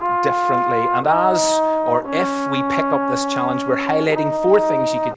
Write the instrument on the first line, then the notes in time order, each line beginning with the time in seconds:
trombone
0.00 F4
1.04 D#4
2.04 C#4
4.14 D#4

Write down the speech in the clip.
differently. And as or if we pick up this challenge, we're highlighting four things you could